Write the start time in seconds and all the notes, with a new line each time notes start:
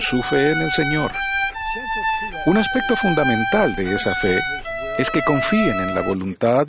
0.00 F#5
1.13 G5
1.54 A5
2.31 G5
3.84 F#5
4.64 E5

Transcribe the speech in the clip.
su fe en el Señor. Un aspecto fundamental de esa fe es que confíen en la voluntad